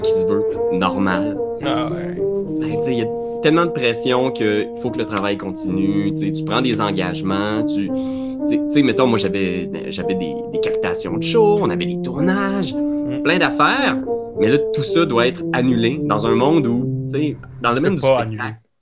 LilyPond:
\new Staff \with { instrumentName = "tuba" } { \time 4/4 \tempo 4 = 111 a4 ais8 c'8 d'8 ais8 dis8 f8 | g8 dis8 ais2.~ | ais4 dis'4. dis4.~ | dis4. dis'8 d'8 c'4 d'8~ |
d'8 g2 ais4 a8~ | a8 e4 f4 c'4 d'8~ | d'4. c'8 ais8 a4 g8 | f8 e8 f8 d8 g4 c4 | }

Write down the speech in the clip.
qui se veut normal. Ah ouais. Hey, Il y a tellement de pression qu'il faut que le travail continue. Tu prends des engagements. Tu sais, mettons, moi, j'avais j'avais des, des captations de shows, on avait des tournages, Mm. plein d'affaires. Mais là, tout ça doit être annulé dans un monde où, tu sais, dans le peux du spectacle, annuler.